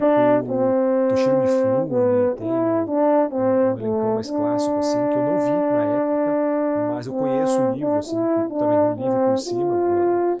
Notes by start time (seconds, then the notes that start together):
0.00 D4
0.48 C4
1.89 B3
2.39 E4
2.86 D4
3.30 C4
3.78 A3
4.23 D4
7.07 C4
7.80 D4
8.06 E4
8.49 D4
8.96 C4
9.45 F4